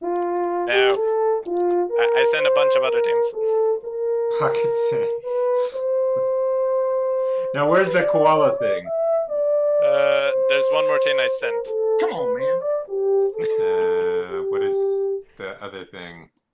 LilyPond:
\new Staff \with { instrumentName = "horn" } { \time 4/4 \tempo 4 = 126 f'4. g'8 a'4 f'4 | ais'4 c''4 ais'4 a'4 | ais'2. b'4 | c''1 |
d''8 b'16 d''8. cis''8 d''8 e''4 d''8~ | d''4. c''2~ c''8 | ais'8 a'4 b'8 c''8 d''8 g'4 | a'2 g'2 | }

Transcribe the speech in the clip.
No, I, I sent a bunch of other things. Pocket sand. now, where's the koala thing? Uh, there's one more thing I sent. Come on, man. Uh, what is the other thing?